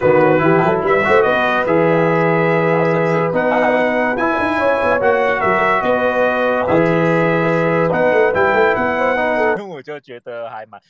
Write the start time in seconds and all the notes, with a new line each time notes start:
0.00 D#3 B3 F#4 B4
0.38 E3 E4 G4
0.64 F#3 A4
0.83 G3 B4 E5
1.04 A3 F#4 C5
1.22 B3 B4 D#5
1.66 E3 G#4 E5
3.32 B3 D#4 F#5
4.16 E4 G#5
4.39 D#4
4.57 C#4 C#5
4.83 B3
5.00 A#3 F#4 F#5
5.39 F#3 A#4 E5
5.82 B3 B4 D#5
6.66 E3 G#4 E5
7.91 B3 D#4 F#5
8.11 A3
8.34 G3 E4 G5
8.53 A3
8.75 B3 F#5
8.97 C5
9.16 D#4 B4
9.37 A4